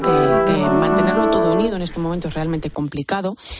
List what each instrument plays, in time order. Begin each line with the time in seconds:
0.00 bassoon E3, clarinet B3, oboe E4, flute G4
0.28 clarinet A3
0.44 clarinet G3
0.53 bassoon F#3, oboe D4, flute F#4
0.60 clarinet A3
0.90 bassoon G3
1.13 bassoon A3, flute E4